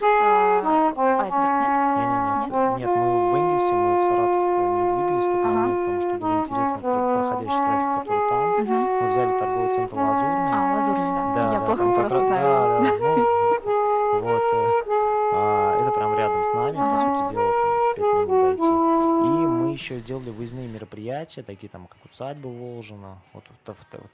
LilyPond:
\new Staff \with { instrumentName = "saxophone" } { \time 4/4 \tempo 4 = 97 gis'4 dis'8 c'8 cis'2 | c'8 f'2.~ f'8~ | f'2 dis'8 cis'8 b4 | cis'4 gis'4 fis'2 |
cis'2. f'8 fis'8 | gis'4 ais'4 gis'4 ais'4 | gis'2. cis'4 | ais'4 gis'8 fis'8 e'2 | }